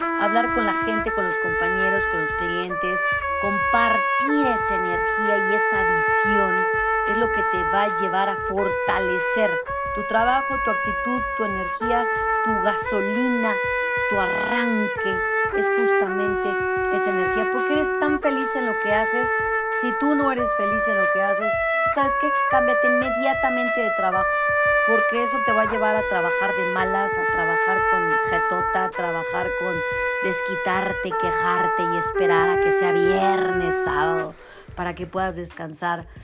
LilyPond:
\new Staff \with { instrumentName = "trumpet" } { \time 4/4 \tempo 4 = 56 e'4 a'4. d''8 cis''4 | a'1 | b'4 cis''2 a'4 | b'2 a'8 g'8 fis'4~ |
fis'4 a'2 d''4 | e''8 cis''8 d''8 e''4 d''4 cis''8 | b'4 a'2 b'4~ | b'4 a'4 g'4 fis'4 | }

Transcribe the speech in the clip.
hablar con la gente, con los compañeros, con los clientes, compartir esa energía y esa visión es lo que te va a llevar a fortalecer tu trabajo, tu actitud, tu energía, tu gasolina, tu arranque. Es justamente esa energía, porque eres tan feliz en lo que haces. Si tú no eres feliz en lo que haces, ¿sabes qué? Cámbiate inmediatamente de trabajo, porque eso te va a llevar a trabajar de malas, a trabajar con jetota, a trabajar con desquitarte, quejarte y esperar a que sea viernes, sábado, para que puedas descansar.